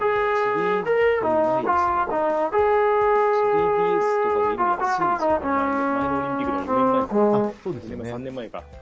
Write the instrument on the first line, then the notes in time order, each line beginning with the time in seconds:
trombone
0.00 G#4
0.85 A#4
1.22 D#4
1.65 F4
2.10 D#4
2.52 G#4
4.57 F4
4.80 F#4
5.00 F4
5.20 D#4
5.41 C#4
6.66 C4
7.11 G#3